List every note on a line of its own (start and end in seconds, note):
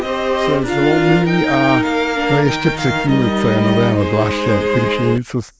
0.00 0.62 C4
0.00 0.63 C5
0.00 0.61 D#5
0.06 0.66 G4
0.62 1.23 D4
0.62 1.26 F4
0.62 3.96 A#4
0.62 1.25 F5
1.24 1.85 D#4
1.24 2.15 D#4
1.24 1.83 G5
1.83 2.46 A#3
1.83 2.43 F5
2.15 2.45 D4
2.45 3.07 D#3
2.45 5.17 D#4
2.45 2.77 G5
2.77 3.07 F5
3.07 3.95 G3
3.07 3.98 D#5
3.95 5.17 G#3
3.95 5.18 G#4
3.95 5.18 C5